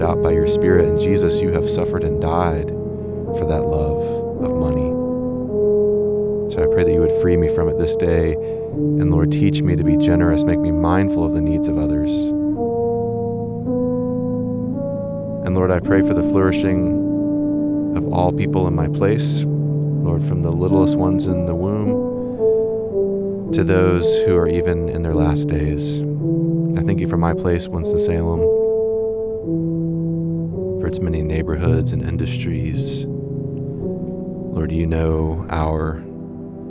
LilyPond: \new Staff \with { instrumentName = "tuba" } { \time 4/4 \tempo 4 = 55 gis2. ais4 | b4 gis4 a2 | d4 d'2~ d'8 ais8~ | ais8 b4 cis'4 d'4.~ |
d'8 d2~ d8 d'8 cis'8 | b8 a8 g8 e8 a4 d4 | e4 fis8 gis8 a4 e4 | fis4 b,4 cis4 fis4 | }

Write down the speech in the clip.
out by your Spirit. And Jesus, you have suffered and died for that love of money. So I pray that you would free me from it this day. And Lord, teach me to be generous, make me mindful of the needs of others. And Lord, I pray for the flourishing of all people in my place, Lord, from the littlest ones in the womb to those who are even in their last days. I thank you for my place, Winston-Salem for its many neighborhoods and industries. Lord, you know our